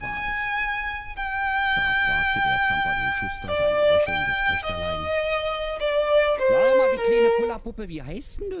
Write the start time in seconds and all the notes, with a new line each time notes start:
0.00 G#5
1.16 G5
3.48 D5
4.06 G5
4.62 D#5
5.80 D5
6.38 C5
6.97 A#4